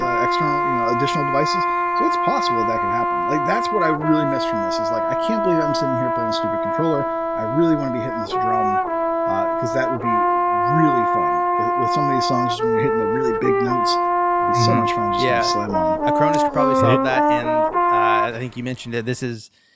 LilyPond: \new Staff \with { instrumentName = "trombone" } { \time 4/4 \tempo 4 = 105 f'1~ | f'2. e'4~ | e'1~ | e'2~ e'8 fis'4 e'8~ |
e'4. f'2~ f'8~ | f'2 a'4. g'8 | f'2.~ f'8 dis'8 | d'4 c'4 d'8 dis'8 f'4 | }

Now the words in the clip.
uh, external, you know, additional devices. So it's possible that, that could happen. Like that's what I really miss from this. Is like I can't believe I'm sitting here playing a stupid controller. I really want to be hitting this drum because that would be really fun with, with some of these songs. Just when you're hitting the really big notes, it'd be so much fun just Yeah. to slam on them. a Cronus could probably solve that. And uh, I think you mentioned it. This is